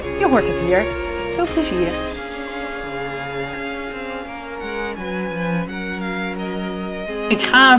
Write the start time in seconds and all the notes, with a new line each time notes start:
0.00 C#3 F4 G#4 C#5
0.72 A#3 A#4
1.41 C4 D#4 G#4 D#5
2.13 C#4 F5
2.83 C#3
3.55 C#4
3.91 C4
4.25 A#3 A#4
4.59 G#3 F#5
4.95 F#3 B4 G#5
5.31 F3
5.66 F#3 A#4 F#5
6.00 F5
6.38 D#5
7.05 G#3 C4 G#4
7.41 F#4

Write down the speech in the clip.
Je hoort het hier. Veel plezier! Ik ga